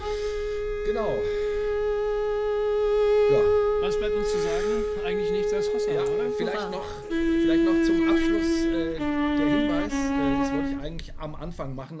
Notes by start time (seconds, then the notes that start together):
0.00 G#4
7.10 E4
8.98 D4
9.89 C#4